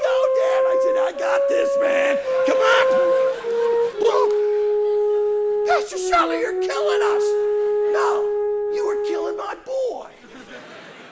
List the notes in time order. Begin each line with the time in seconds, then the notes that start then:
0.00 C5
1.13 C#5
2.23 C5
3.36 A#4
3.93 G#4
5.91 F#4
6.15 E4
6.44 F#4
6.71 G#4